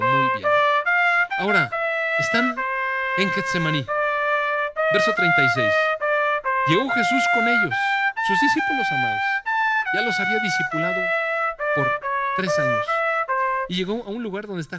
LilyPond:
\new Staff \with { instrumentName = "trumpet" } { \time 4/4 \tempo 4 = 140 c''4 d''4 f''4 g''8 f''8 | e''2 c''2~ | c''4 d''2 dis''4 | f''4 dis''4 d''4 c''4 |
f''2 g''4 a''4 | g''2 a''4 fis''4~ | fis''4 e''2 d''4 | cis''4 d''4 e''4 c''4 | }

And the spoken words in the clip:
muy bien. Ahora, están en Getsemaní. Verso 36. Llegó Jesús con ellos, sus discípulos amados. Ya los había discipulado por tres años. Y llegó a un lugar donde está